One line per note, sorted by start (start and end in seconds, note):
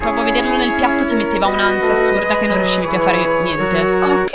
0.00 0.70 C#3
0.00 1.42 E4
0.00 1.05 G#4
0.00 1.43 C#5
0.70 1.41 C#4
1.08 1.44 A#4
1.41 1.77 B3
1.41 2.15 F#4
1.41 3.57 B4
1.41 2.83 D#5
1.81 2.14 A3
2.14 2.49 G#3
2.14 3.58 G#4
2.49 2.85 F#3
2.83 3.56 E3
2.83 4.26 C#5
3.57 4.28 F#3
3.57 4.28 F#4
3.57 4.28 A#4